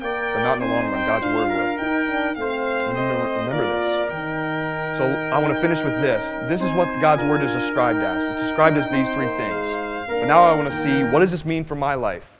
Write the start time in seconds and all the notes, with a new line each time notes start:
0.00 A#3 A#4 D5 G5
0.59 C4 D#4 C5 G#5
0.93 G5
1.20 D4 F4 F5
1.49 A#4
1.76 D#4 G5
2.06 D4
2.34 A3 C4 C5 F5
2.94 D#5
3.50 A#3 F4 A#4 D5
4.09 D#3 D#4 G5
5.40 D#4
5.97 C#4
6.59 C4 C5 G#5
7.13 D4 F4 A#4
7.72 D#4 G5
8.63 D4
8.90 C4 C5
9.19 A#3
9.47 G#3 F5
10.08 A#3 D4 A#4
10.66 D#3 A#3 G5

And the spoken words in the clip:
but not in the long run. God's word will. We need to remember this. So I want to finish with this. This is what God's word is described as. It's described as these three things. But now I want to see what does this mean for my life?